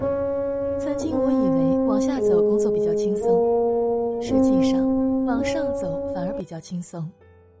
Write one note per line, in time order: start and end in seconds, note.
0.00 1.05 C#4
1.11 2.16 C4
2.16 3.20 G#3
3.20 4.28 A#3
4.29 5.36 C4
5.37 6.40 C#4